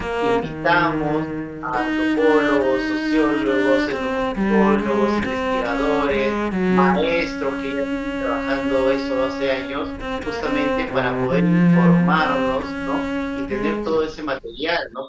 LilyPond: \new Staff \with { instrumentName = "cello" } { \time 4/4 \tempo 4 = 138 ais4 dis2. | dis'4 d'4 dis'2 | d'4 c'4 g4 gis4 | c'4 cis'4 gis4 fis4 |
cis'1~ | cis'2. c'8 ais8 | c'4 c4 f2 | c'4 cis'2 gis4 | }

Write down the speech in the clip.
invitamos a antropólogos, sociólogos, etnomusicólogos, investigadores, maestros que ya vienen trabajando eso hace años, justamente para poder informarnos, ¿no? Y tener todo ese material, ¿no?